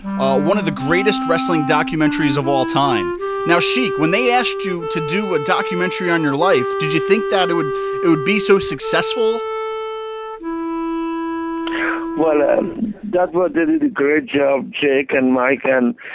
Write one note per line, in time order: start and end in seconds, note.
0.00 0.76 G3
0.76 1.96 C4
2.01 2.40 D4
2.40 2.80 E4
2.80 3.17 F4
3.17 4.77 G4
4.78 6.38 A4
6.38 8.78 G4
8.79 10.39 A4
10.40 12.80 E4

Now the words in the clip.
uh, one of the greatest wrestling documentaries of all time. Now, Sheik, when they asked you to do a documentary on your life, did you think that it would it would be so successful? Well, uh, that was they did a great job, Jake and Mike and